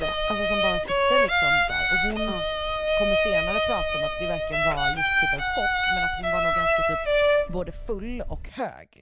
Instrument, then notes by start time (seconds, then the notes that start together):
violin
0.00 D#5
0.88 C#5
1.28 F5
1.69 F#5
2.16 D#5
4.52 E5
4.77 F#5
4.95 G5
5.38 F#5
6.22 E5
7.05 D5